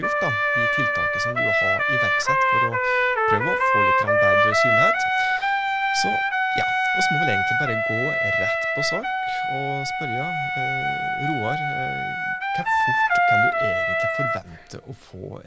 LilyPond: \new Staff \with { instrumentName = "trumpet" } { \time 4/4 \tempo 4 = 133 d''2. e''4 | d''4 c''4 b'4 a'8 b'8 | c''4 d''4 e''4 fis''4 | g''2 fis''2~ |
fis''4 e''2. | fis''1~ | fis''2.~ fis''8 g''8 | a''4 f''4 e''2 | }